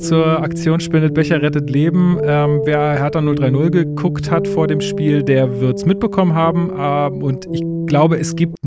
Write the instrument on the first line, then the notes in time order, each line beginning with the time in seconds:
tuba
0.00 E3
1.03 D3
2.13 A3
3.19 D3
4.25 G3
6.43 F#3
7.46 E3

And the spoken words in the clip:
zur Aktion Spendet Becher, rettet Leben. Ähm, wer Hertha 030 geguckt hat vor dem Spiel, der wird's mitbekommen haben. Ähm, und ich glaube, es gibt